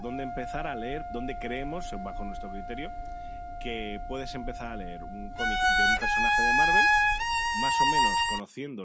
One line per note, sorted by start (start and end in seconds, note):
0.00 5.37 F5
5.37 5.97 F#5
6.01 7.19 G#5
7.19 8.39 A#5